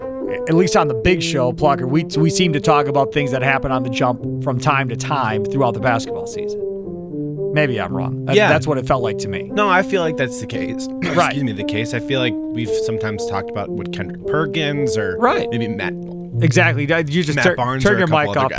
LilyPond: \new Staff \with { instrumentName = "tuba" } { \time 4/4 \tempo 4 = 114 c'8 b8 a4 e4 f4 | g4 a4 b4 c'4 | c2 g4 c'8 ais8 | gis8 g8 f8 d8 g4 c4~ |
c4 g4 c'4 b4 | c'2 d'4 dis'4 | a4 ais4 f4 g4 | a4 ais4 f4 ais,4 | }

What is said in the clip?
at least on the big show, Plucker, we we seem to talk about things that happen on the jump from time to time throughout the basketball season. Maybe I'm wrong. That, Yeah. that's what it felt like to me. No, I feel like that's the case. Right. Excuse me, the case. I feel like we've sometimes talked about what Kendrick Perkins or Right. maybe Matt. Exactly. You just Matt tur- turn your mic off guys.